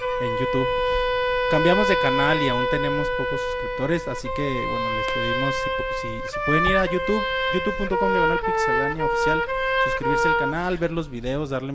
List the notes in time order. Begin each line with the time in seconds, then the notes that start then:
0.00 B4
4.24 C5
6.32 D5
6.85 C5
7.90 A#4
8.42 A4
8.98 A#4
9.47 C5
10.02 A#4